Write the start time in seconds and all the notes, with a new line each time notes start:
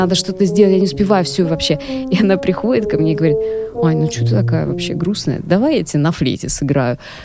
0.00 F#3
0.45 G#3
0.90 C#3
1.42 C#4
1.86 C4
2.31 C#4
2.78 G#3
3.23 A3
3.74 A#3
4.15 A#2
4.65 F3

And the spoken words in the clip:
надо что-то сделать, я не успеваю все вообще. И она приходит ко мне и говорит, Ай, ну что ты такая вообще грустная? Давай я тебе на флейте сыграю.